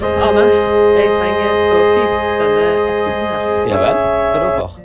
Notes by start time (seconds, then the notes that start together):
0.00 G#3 G#4 C5 D#5
3.69 C#4 C#5 E5